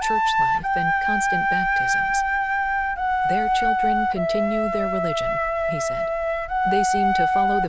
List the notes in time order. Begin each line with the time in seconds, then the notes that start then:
0.00 A5
0.62 G5
2.96 F#5
4.15 E5
6.48 F#5